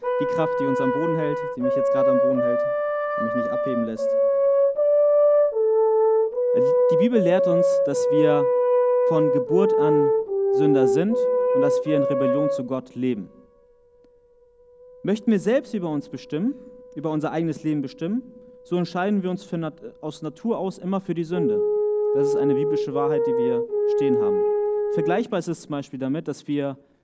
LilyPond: \new Staff \with { instrumentName = "horn" } { \time 4/4 \tempo 4 = 76 b'2 cis''4 d''4~ | d''4 cis''4 d''4 a'4 | b'4 cis''4 b'2 | a'4 g'4 b'4 cis''4 |
b'1~ | b'1~ | b'2. gis'4~ | gis'4 ais'4 gis'2 | }